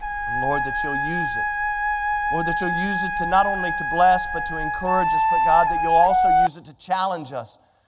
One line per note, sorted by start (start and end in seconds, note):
0.00 4.85 G#5
4.85 5.66 A5
5.66 6.06 G#5
6.08 6.47 F#5